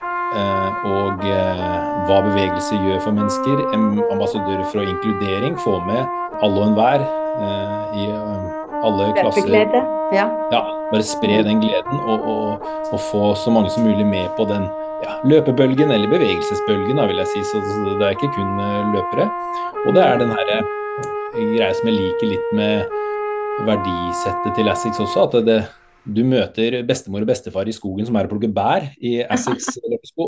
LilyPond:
\new Staff \with { instrumentName = "trombone" } { \time 4/4 \tempo 4 = 76 f'4. dis'8 d'2 | c'4 ais8 d'8 g'4 f'4 | dis'2. d'4 | dis'2 d'8 dis'8 f'8 d'8 |
dis'1 | gis'2. f'4~ | f'4 gis'2 ais'4~ | ais'4 gis'4 f'2 | }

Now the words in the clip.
eh, og hva bevegelse gjør for mennesker. Ambassadører for inkludering, få med alle og enhver i alle klasser. Ja. ja. bare spre mm. den gleden og, og, og, få så mange som mulig med på den ja, løpebølgen, eller bevegelsesbølgen, da, vil jeg si. Så, så det er ikke kun løpere. Og det er den her greia som jeg liker litt med verdisettet til Assix også. At det, du møter bestemor og bestefar i skogen som er og plukker bær i Assix løpesko,